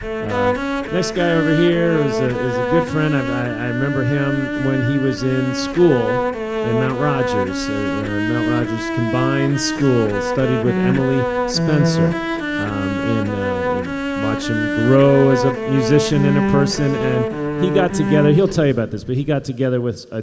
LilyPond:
\new Staff \with { instrumentName = "cello" } { \time 4/4 \tempo 4 = 104 a8 b8 cis'8 a8 d'4 a4 | b4 cis'4 d'2~ | d'4 cis'4 b4 a4 | b4 cis'4 dis'4 e'4~ |
e'8 dis'8 cis'8 b8 a8 fis8 b4 | e4 e'8 d'8 cis'4 b4 | cis'4 d'4 b4 a4 | g4 a4 d4 g4 | }